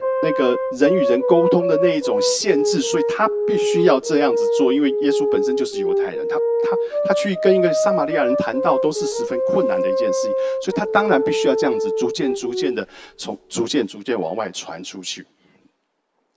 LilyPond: \new Staff \with { instrumentName = "horn" } { \time 4/4 \tempo 4 = 150 c''2 cis''4 b'4 | cis''4 b'4 gis'4 ais'4 | gis'2 ais'2 | gis'2~ gis'16 g'4 ais'8.~ |
ais'4~ ais'16 d''4 dis''4.~ dis''16~ | dis''16 d''4 c''4 gis'8 ais'8 c''8.~ | c''2~ c''8. ais'16 a'4~ | a'2~ a'8 g'8 fis'4 | }